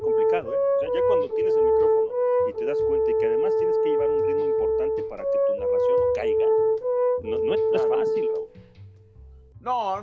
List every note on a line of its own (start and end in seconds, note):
0.00 0.42 A4
0.44 0.85 C#5
0.85 1.27 B4
1.29 2.10 A4
2.10 2.52 B4
2.54 5.16 A4
5.16 5.57 C#5
5.57 6.20 B4
6.20 6.80 A4
6.80 7.22 B4
7.24 8.49 A4